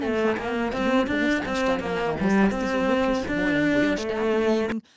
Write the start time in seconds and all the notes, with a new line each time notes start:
0.00 A3
0.37 A#3
0.72 C4
1.06 D4
1.45 C4
1.79 A#3
2.20 G3
2.51 C4
3.28 D4
3.97 A3